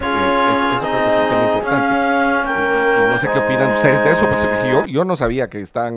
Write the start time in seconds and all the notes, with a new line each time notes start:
0.00 C#4 F4 G#4 C#5
0.77 C4 D#4 D#5
1.62 C#4 F5
2.43 A#3 A#4 G5
3.21 G#3 D#4 C5 G#5